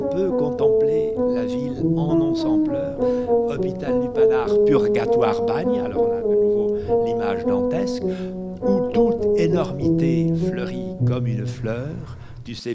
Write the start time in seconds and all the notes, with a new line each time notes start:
0.00 C#4
0.29 B3
0.58 A3
1.16 B3
1.79 E3
2.08 E4
2.37 D#4
2.67 C#4
2.99 B3
3.26 A#3
3.57 F#3
3.86 B3
4.14 A3
4.44 G#3
5.05 A#3
5.63 B3
5.95 A#3
6.21 G#3
6.88 A#3
7.44 B3
8.01 F#3
8.62 B3
8.93 A#3
9.19 G#3
9.50 F#3
9.81 E3
10.40 F#3
10.99 B2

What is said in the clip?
peut contempler la ville en ensembleur, hôpital Lupanar, purgatoire bagne, alors on a de nouveau l'image dantesque, où toute énormité fleurit comme une fleur, tu sais